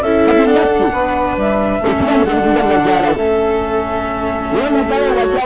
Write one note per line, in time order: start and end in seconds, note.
0.00 0.44 C#4
0.00 0.47 E4
0.00 0.92 A4
0.00 0.46 E5
0.44 0.89 D4
0.44 1.82 D4
0.44 1.36 F#5
0.92 1.36 B3
0.92 1.81 B4
1.36 1.79 G3
1.36 2.24 E5
1.79 2.24 A3
1.79 2.27 C#4
1.79 5.40 A4
2.24 3.16 D3
2.24 3.16 D4
2.24 3.13 F#5
3.16 5.39 A3
3.16 4.95 C#4
3.16 4.95 E5
4.95 5.40 F#4
4.95 5.40 C#5